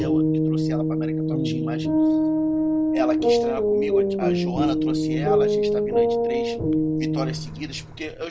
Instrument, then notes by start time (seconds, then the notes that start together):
tuba
0.00 D#3
1.84 D#4
3.22 A#3
3.55 G#3
3.88 G3
4.20 F3
4.55 D#3
5.22 G#3
5.91 A#3
6.59 D#3